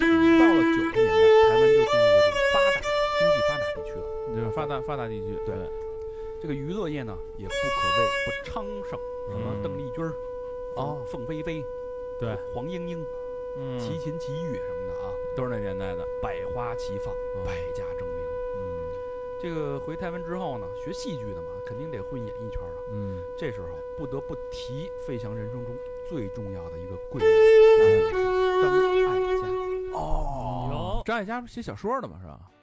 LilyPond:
\new Staff \with { instrumentName = "violin" } { \time 4/4 \tempo 4 = 64 e'4 a'4 d''8 cis''8 d''4 | a'1 | cis''4 b'2.~ | b'1~ |
b'1~ | b'1~ | b'1~ | b'4 a'4 fis'2 | }